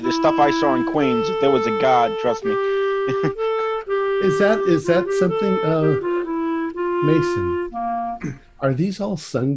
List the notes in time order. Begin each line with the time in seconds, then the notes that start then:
0.00 E4
0.97 A4
2.41 G4
3.35 A4
3.86 G4
4.83 F4
5.05 G4
5.28 A4
5.79 G4
6.01 F4
6.24 E4
6.74 F4
7.70 A#3